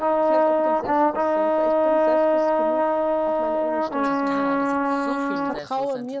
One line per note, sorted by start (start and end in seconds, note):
0.00 0.83 D#4
0.86 1.13 D4
1.15 3.91 D#4
3.91 5.58 C#4